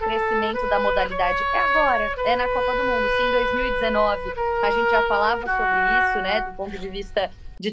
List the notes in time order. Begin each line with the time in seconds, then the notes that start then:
0.00 A4
0.54 B4
1.10 C#5
2.17 B4
4.36 A#4
5.45 F#4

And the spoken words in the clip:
crescimento da modalidade. É agora, é na Copa do Mundo. Sim, em 2019 a gente já falava sobre isso, né? Do ponto de vista de